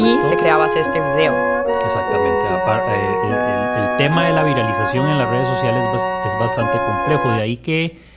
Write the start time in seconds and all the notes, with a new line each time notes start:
0.00 F4 G#4 G#5
0.82 C#4 C#5
1.25 B3
1.64 A#3 F#4 A#5
2.05 G#3 B4
2.46 F#3 C#5
2.88 A#4
3.27 B3 D#5 G#5
4.10 C#4 F4 C#5
4.93 F#3 F#4 A#5
6.58 C#4 F4 G#5
7.01 B4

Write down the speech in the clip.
y se crea base de este video. Exactamente. Eh, el, el, tema de la viralización en las redes sociales es bastante complejo. De ahí que